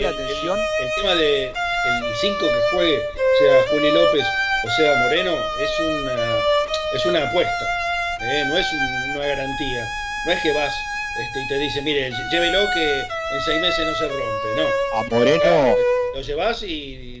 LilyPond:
\new Staff \with { instrumentName = "violin" } { \time 4/4 \tempo 4 = 119 dis''2. f''4 | d''2~ d''16 c''4 d''8.~ | d''16 g''4 f''4 dis''4.~ dis''16~ | dis''16 d''4 dis''4 f''4.~ f''16~ |
f''16 g''2 gis''4.~ gis''16~ | gis''1 | fis''2 e''2 | cis''2 d''4 b'4 | }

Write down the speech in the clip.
la el- atención. El, tema de el 5 que juegue, sea Juli López o sea Moreno, es una, es una apuesta, ¿eh? no es un- una garantía. No es que vas este, y te dice, mire, llévelo que en seis meses no se rompe. No. A Moreno Acá Lo llevas y